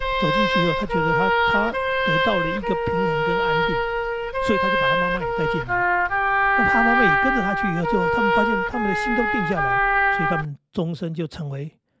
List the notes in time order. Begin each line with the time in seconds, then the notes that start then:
0.00 C5
0.89 A#4
1.72 C5
2.62 A#4
4.33 C5
5.20 A#4
5.68 F4
6.09 G4
7.83 A#4
8.72 G#4
9.55 G4